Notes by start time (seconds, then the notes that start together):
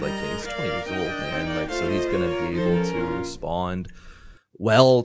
0.00 G3 A#4 D#5 A#5
0.22 G#3
0.44 A#3 D5 F5
0.85 D#4 D#5 G5
1.07 D4
1.29 C4 D#4
1.46 A#3 D5
1.67 A3 F4 C5 F5
1.89 D#5
2.11 A#3 C#5
2.30 A#4
2.51 F3 D#4 A4 C5
2.71 C#4 A#4
2.93 A#2 F4